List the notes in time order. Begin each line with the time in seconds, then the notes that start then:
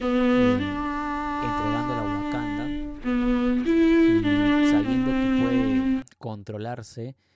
0.00 B3
0.59 D4
3.04 B3
3.65 E4
4.23 D4
4.84 C4